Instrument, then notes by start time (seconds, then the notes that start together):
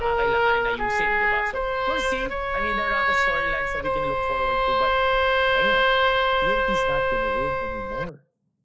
oboe
0.00 A#4
0.78 G#4
1.53 C5
2.29 C#5
3.83 C5